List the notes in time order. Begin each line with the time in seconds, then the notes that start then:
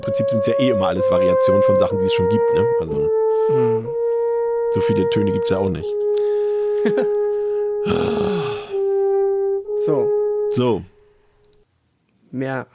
0.00 C#5
0.95 C5
1.89 A#4
2.87 A4
3.84 A#4
5.79 G#4
8.68 G4
9.64 G#4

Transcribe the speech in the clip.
Prinzip sind es ja eh immer alles Variationen von Sachen, die es schon gibt. Ne? Also so viele Töne gibt es ja auch nicht. So, So, mehr